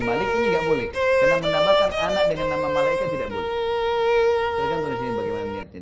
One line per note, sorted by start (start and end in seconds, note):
0.00 0.91 A#4
0.94 1.41 C5
1.42 1.89 D5
1.91 2.08 D#5
2.08 2.32 D5
2.36 3.29 C5
3.29 5.63 A#4